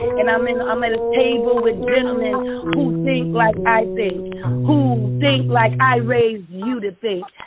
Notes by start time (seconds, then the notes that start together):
0.00 B3
0.87 A#3
1.79 B3
2.62 E3
3.55 F#3
4.44 B2